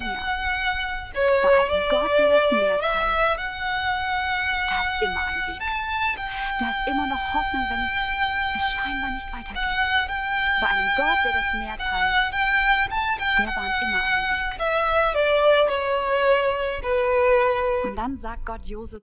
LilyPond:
\new Staff \with { instrumentName = "violin" } { \time 4/4 \tempo 4 = 107 fis''2 cis''4 d''4~ | d''4 e''4 fis''2~ | fis''2 a''4 g''4~ | g''1~ |
g''4 fis''4 g''2~ | g''4 fis''4 g''4 a''8 g''8 | fis''2 e''4 d''4 | cis''2 b'2 | }